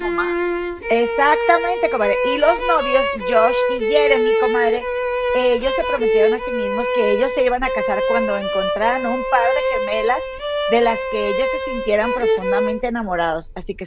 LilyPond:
\new Staff \with { instrumentName = "violin" } { \time 4/4 \tempo 4 = 150 f'2 ais'2~ | ais'4 b'4 ais'8 b'8 cis''4 | b'4. a'2~ a'8 | b'2 c''8 b'8 a'4 |
b'2. c''4~ | c''4 d''4 c''2~ | c''2 d''4 c''4~ | c''2 b'8 a'8 b'4 | }